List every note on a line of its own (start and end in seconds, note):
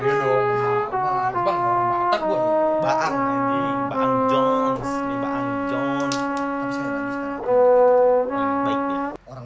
0.00 0.87 G#4
0.91 1.34 F#4
1.34 2.19 F4
2.19 3.06 D#4
3.06 3.92 C#4
3.92 4.79 C4
4.81 7.42 C#4
7.43 8.28 B3
8.28 9.15 C#4